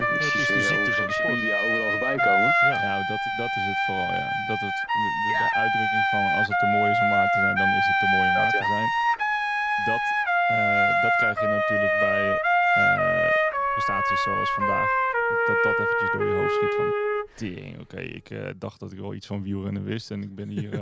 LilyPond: \new Staff \with { instrumentName = "trumpet" } { \time 4/4 \tempo 4 = 111 d''2 dis''2 | f''4 g''2.~ | g''4 ais''4~ ais''16 g''4.~ g''16 | f''2 g''2 |
ais''4 gis''2 f''4~ | f''4 dis''2 f''4 | dis''4 cis''2 c''4 | ais'2 gis'2 | }